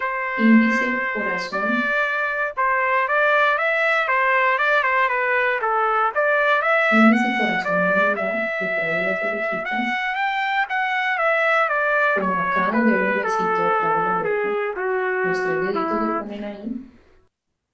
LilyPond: \new Staff \with { instrumentName = "trumpet" } { \time 4/4 \tempo 4 = 118 c''2. d''4~ | d''4 c''4 d''4 e''4 | c''4 d''8 c''8 b'4 a'4 | d''4 e''4 fis''4 d''4 |
e''2. fis''4 | g''4 fis''4 e''4 d''4 | cis''4 b'4 a'2 | gis'4 fis'2 e'4 | }